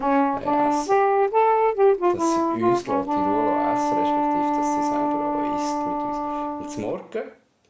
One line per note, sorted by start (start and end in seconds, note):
0.00 0.41 C#4
0.43 0.86 D4
0.86 1.29 G4
1.31 1.74 A4
1.74 1.96 G4
1.97 2.15 F4
2.15 2.58 E4
2.58 2.80 F4
2.84 3.04 C#4
3.04 6.95 D4